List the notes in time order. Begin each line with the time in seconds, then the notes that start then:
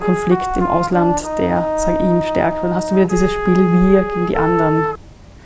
0.00 G#4
0.30 F#4
0.60 F4
0.91 D4
1.22 D#4
3.08 G#4
4.33 A4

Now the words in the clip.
Konflikt im Ausland, der sagen, ihn stärkt. Und dann hast du wieder dieses Spiel wir gegen die anderen.